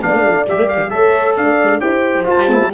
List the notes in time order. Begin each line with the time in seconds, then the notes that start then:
0.00 B3 D4 D5 F5
0.22 A3
0.47 G3 G4 E5
0.68 F5
0.90 A3 A4 C#5 E5
1.36 D4 D5 F5
1.80 E4 G4 C5 G5
2.24 F4 A5
2.51 E4